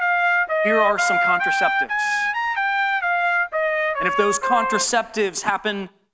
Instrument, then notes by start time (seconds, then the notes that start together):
trumpet
0.00 F5
0.48 D#5
0.96 F5
1.39 G5
1.88 G#5
2.33 A#5
2.56 G5
3.01 F5
3.52 D#5
3.94 C#5
4.42 C5